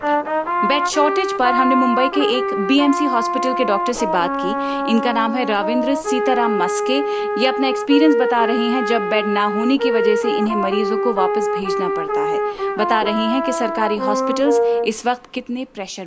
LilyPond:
\new Staff \with { instrumentName = "trombone" } { \time 4/4 \tempo 4 = 129 d'8 dis'8 f'4 g'4 f'4~ | f'8 g'16 gis'16 g'4 f'2~ | f'8 dis'8 cis'2. | dis'4 gis'2.~ |
gis'4 ais'4 gis'2~ | gis'4 ais'4 gis'8 f'8 g'4 | gis'4 g'4 gis'4 g'8 f'8 | e'2 c'4 ais4 | }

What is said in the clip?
था। बेड शॉर्टेज पर हमने मुंबई के एक बीएमसी हॉस्पिटल के डॉक्टर से बात की। इनका नाम है राविंद्र सीताराम मस्के। ये अपना एक्सपीरियंस बता रहे हैं, जब बेड ना होने की वजह से इन्हें मरीजों को वापस भेजना पड़ता है। बता रही हैं कि सरकारी हॉस्पिटल्स इस वक्त कितने प्रेशर